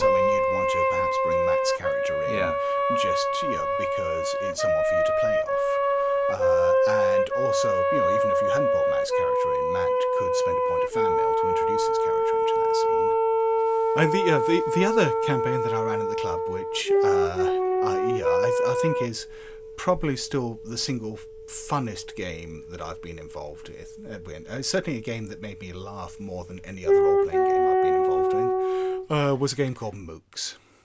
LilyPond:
\new Staff \with { instrumentName = "saxophone" } { \time 4/4 \tempo 4 = 66 c''2 cis''2~ | cis''4 dis''4 cis''4 c''4 | cis''2 b'2 | a'1~ |
a'2~ a'8 g'8 fis'4 | b'4 a'2.~ | a'1~ | a'4. g'8 fis'2 | }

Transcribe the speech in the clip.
sure. I mean, you'd want to perhaps bring Matt's character in, Yeah. just you know because it's someone for you to play off. Uh, and also, you know, even if you hadn't brought Matt's character in, Matt could spend a point of fan mail to introduce his character into that scene. The uh, the the other campaign that I ran at the club, which uh, I, yeah, I, I think is probably still the single funnest game that I've been involved with. Uh. Uh, certainly a game that made me laugh more than any other role playing game I've been involved in. Uh, was a game called Mooks.